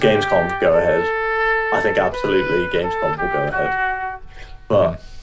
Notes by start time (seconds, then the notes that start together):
0.00 G4
0.72 A4
2.12 B4
2.82 A4
3.17 G4
3.51 F#4